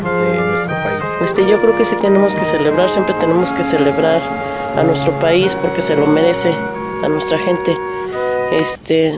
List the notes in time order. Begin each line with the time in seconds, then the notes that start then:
0.00 F3 G#4 C5 F5
0.35 D5
0.66 D#3 A#4 D#5 G5
1.00 G#3 G#4 C5
1.20 G4
1.35 A#3 F4 A#4 D5
1.71 G#3
2.03 G3 D#4 D#5
2.36 D#3
2.68 G#3 G#4 C5
3.37 C#4 F5
4.74 C#3
5.39 F#3 A#4 F#5
6.73 F#4 C#5
8.11 B3 B4 D#5